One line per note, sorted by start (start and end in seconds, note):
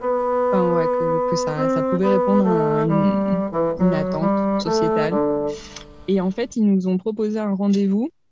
0.00 1.54 B3
1.55 1.99 C4
2.02 2.43 B3
2.43 2.87 A3
2.88 3.51 G3
3.51 3.73 E3
3.78 4.20 F#3
4.20 4.64 G3
4.64 5.08 A3
5.09 5.53 D3